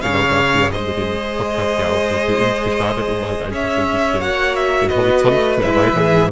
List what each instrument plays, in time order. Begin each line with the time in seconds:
0.00 cello C#3, viola G#4, violin C#5 F5
0.71 cello G#3, violin C5 D#5
3.51 cello C#4, violin C#5 E5
4.19 cello A#3, viola F#4, violin F#5
4.55 violin E5
4.88 cello B3, violin B4 D#5
5.24 cello A3
5.61 cello G#3, viola E4, violin E5
5.93 cello E3, viola G#4